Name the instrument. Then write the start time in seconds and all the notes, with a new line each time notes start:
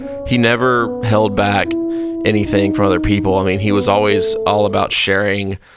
tuba
0.00 C#4
0.81 B3
1.64 E4
2.44 D#4
3.28 C#4
3.68 B3
4.07 A3